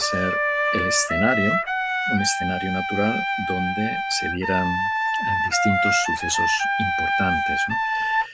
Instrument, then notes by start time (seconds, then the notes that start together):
trumpet
0.00 D5
1.08 E5
1.66 F#5
2.18 G5
4.41 A5
5.50 F5
6.04 A5
6.19 G#5
6.33 A5
6.59 G5
7.69 A5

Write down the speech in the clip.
ser el escenario, un escenario natural donde se dieran eh, distintos sucesos importantes. ¿no?